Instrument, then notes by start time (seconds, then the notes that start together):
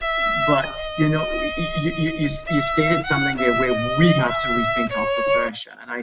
violin
0.01 E5
0.61 D#5
2.46 E5
3.03 F#5
3.37 E5
3.66 D#5
4.27 E5
4.89 C#5